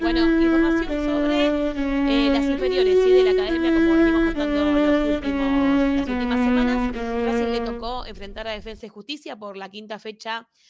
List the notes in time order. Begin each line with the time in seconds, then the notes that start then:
0.00 E4
0.88 D4
1.75 C#4
2.58 F#4
3.48 E4
4.35 D4
5.22 C#4
6.06 B3
6.94 A#3